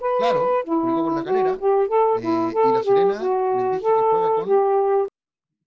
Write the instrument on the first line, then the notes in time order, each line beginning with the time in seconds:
saxophone
0.00 B4
0.64 E4
1.24 F#4
1.58 G4
1.87 A4
2.20 E4
2.52 A4
2.83 G4
3.16 F#4
3.80 A4
4.43 G4